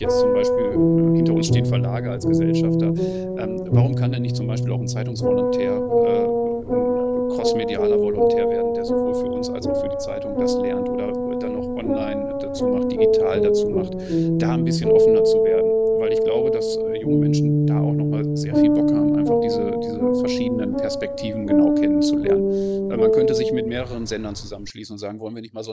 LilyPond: \new Staff \with { instrumentName = "tuba" } { \time 4/4 \tempo 4 = 81 b4 e4 b,4 e4 | fis4 b,2 b4 | ais4 b4 ais8 gis8 ais4 | b4 cis'4 b2 |
cis'4 b8 a8 gis8 fis8 e4 | a2. d4~ | d4 d'4 ais4 b4 | cis'4 d'4 g4 a4 | }